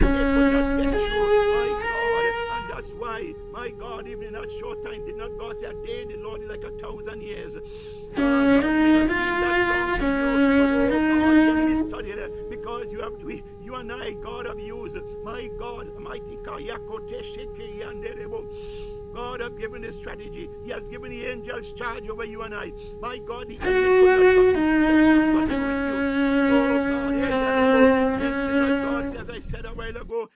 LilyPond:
\new Staff \with { instrumentName = "cello" } { \time 4/4 \tempo 4 = 66 cis'4 gis'4 ais'4 gis'4~ | gis'1~ | gis'4 cis'8 dis'8 f'4 cis'4 | dis'4 gis'2.~ |
gis'1~ | gis'1~ | gis'2 fis'4 dis'4 | cis'2 c'4 cis'4 | }